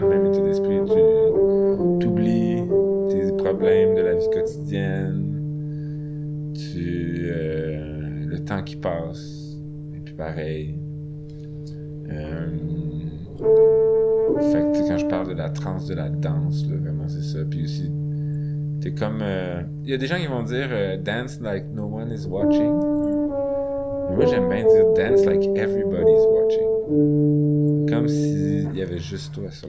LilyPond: \new Staff \with { instrumentName = "tuba" } { \time 4/4 \tempo 4 = 67 g4 a8 g8 f4 g4 | a4 d2.~ | d1~ | d2. a4 |
d'4 d2.~ | d1~ | d4 d'4 cis'4 b8 a8 | g4 a4 d2 | }